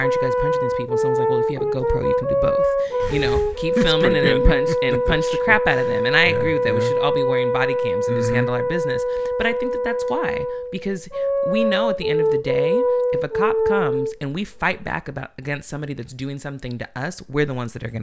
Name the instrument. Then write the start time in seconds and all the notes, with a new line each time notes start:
horn
0.00 B4
0.88 A4
1.57 G#4
1.79 A#4
2.01 B4
2.22 C#5
2.90 B4
3.10 G#4
3.54 B4
11.11 C#5
12.00 A4
12.44 B4
13.30 A4